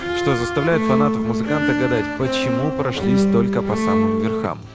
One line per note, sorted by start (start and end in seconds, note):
0.00 0.70 F4
0.70 1.45 A3
1.46 2.21 D4
2.21 2.96 C4
2.99 3.71 G3
3.71 4.46 A3